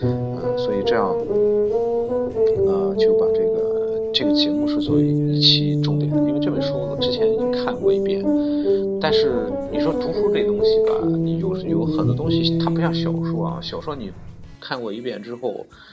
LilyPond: \new Staff \with { instrumentName = "tuba" } { \time 4/4 \tempo 4 = 142 b,4 b4 ais4 gis4 | ais4 b8 a8 g4 a4~ | a2 d'4. d8~ | d2~ d8 d'4 cis'8~ |
cis'8 b8 a8 b4 g4 d'8~ | d'8 g4 a8 b8 cis'8 d'8 b8 | gis4 a4 e4 fis8 e8 | dis8 b,8 e2. | }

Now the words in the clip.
嗯，所以这样。呃，就把这个这个节目是作为一期重点，因为这本书我之前已经看过一遍，但是你说读书这东西吧，你有有很多东西它不像小说啊，小说你看过一遍之后，